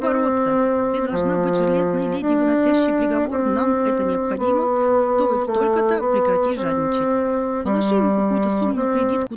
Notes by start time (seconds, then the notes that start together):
0.00 C4
1.11 F3
2.20 D4
3.30 C4
4.38 B3
5.46 A3
5.99 B3
6.56 C4
7.65 G3
8.75 C4